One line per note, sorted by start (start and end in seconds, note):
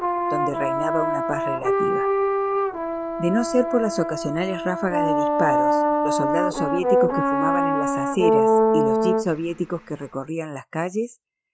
0.00 0.52 F4
0.52 1.61 E4
1.64 2.73 G4
2.73 4.89 E4
4.89 6.53 D4
6.55 6.81 C#4
6.81 7.08 B3
7.10 8.17 C#4
8.17 9.26 A3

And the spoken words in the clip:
donde reinaba una paz relativa. De no ser por las ocasionales ráfagas de disparos, los soldados soviéticos que fumaban en las aceras y los jeeps soviéticos que recorrían las calles,